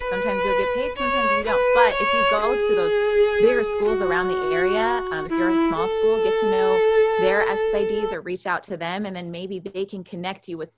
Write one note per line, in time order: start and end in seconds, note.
0.00 0.95 B4
0.95 1.43 C#5
1.45 1.90 B4
1.90 2.38 C#5
2.41 3.85 G#4
3.85 5.29 F#4
5.29 5.76 E4
5.76 8.14 A4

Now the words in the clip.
Sometimes you'll get paid sometimes you don't. But if you go to those bigger schools around the area, um, if you're a small school, get to know their SIDs or reach out to them, and then maybe they can connect you with